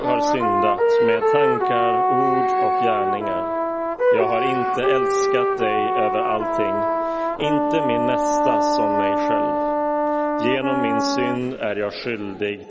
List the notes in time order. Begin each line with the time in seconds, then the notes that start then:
0.00 D4
0.39 F4
0.77 A#4
1.20 A4
1.60 F#4
3.19 E4
3.99 B4
4.18 F#4
4.82 G4
5.59 F#4
6.39 E4
7.40 D4
10.60 C#4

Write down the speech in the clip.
har syndat med tankar, ord och gärningar. Jag har inte älskat dig över allting, inte min nästa som mig själv. Genom min synd är jag skyldig